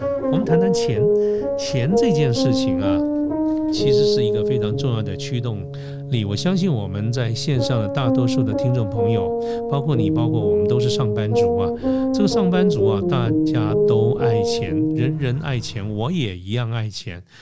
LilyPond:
\new Staff \with { instrumentName = "tuba" } { \time 4/4 \tempo 4 = 127 cis'8 c'8 ais4 gis4 cis'4 | ais4 c'4 d'4 dis'4 | gis2 cis2~ | cis1 |
cis'4 c'4 cis'4 ais4~ | ais4 dis4 gis2 | ais4 c'4 ais8 gis8 g8 f8 | dis4 gis4 ais4 dis4 | }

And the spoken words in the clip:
我们谈谈钱，钱这件事情啊。其实是一个非常重要的驱动力。我相信我们在线上的大多数的听众朋友，包括你，包括我们，都是上班族啊。这个上班族啊，大家都爱钱，人人爱钱，我也一样爱钱。